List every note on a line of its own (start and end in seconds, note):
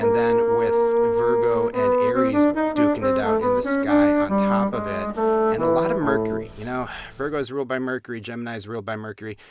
0.00 1.71 A#3
1.72 2.13 B3
2.13 2.32 C4
2.32 2.53 D4
2.54 2.74 D#4
2.74 2.96 D4
3.01 3.22 C4
3.22 3.40 A3
3.40 3.62 B3
3.64 3.85 C#4
3.87 4.28 D4
4.28 4.71 G3
4.71 5.14 G#3
5.15 5.56 A3
5.56 5.99 E3
6.00 6.43 A2